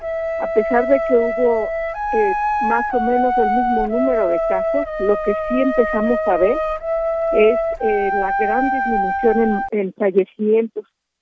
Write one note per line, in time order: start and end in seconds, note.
0.00 1.94 E5
1.94 2.90 G#5
2.90 3.87 F#5
3.88 4.85 E5
4.85 6.78 D#5
6.79 7.76 E5
7.78 9.69 G5